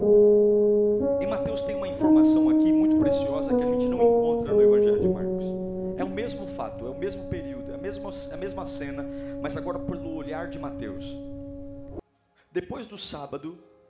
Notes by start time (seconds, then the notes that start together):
0.00 G#3
0.99 C#4
2.00 D#4
3.00 C#4
3.49 B3
3.98 A#3
4.48 G#3
5.01 F#3
5.99 C#4